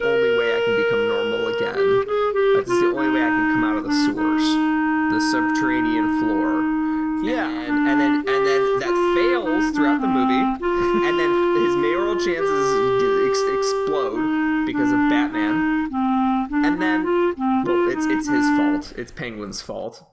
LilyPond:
\new Staff \with { instrumentName = "clarinet" } { \time 4/4 \tempo 4 = 102 ais'2. g'8 gis'8 | g'8 f'8 dis'4. d'8 dis'4~ | dis'1~ | dis'4 d'4 g'4 f'4 |
dis'8 d'8 c'4 f'2~ | f'4 g'2. | dis'4 d'4 dis'4 c'4 | d'8 dis'8 f'8 c'8 f'8 dis'8 d'4 | }